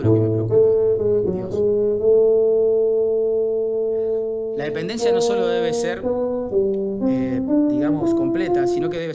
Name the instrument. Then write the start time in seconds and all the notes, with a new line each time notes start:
tuba
0.02 A2
0.49 A3
0.97 G#3
1.25 F#3
1.51 G#3
1.99 A3
4.99 A#3
6.02 B3
6.50 G3
7.00 C4
7.47 D4
8.00 E4
8.46 F4